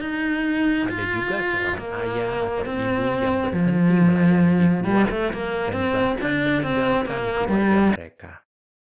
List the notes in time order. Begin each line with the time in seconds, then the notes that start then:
0.00 D#4
0.89 F4
1.77 A#3
2.65 C4
3.53 F3
4.84 G3
5.10 A3
5.33 A#3
5.72 C4
6.20 D4
6.62 C4
7.05 A#3
7.48 G3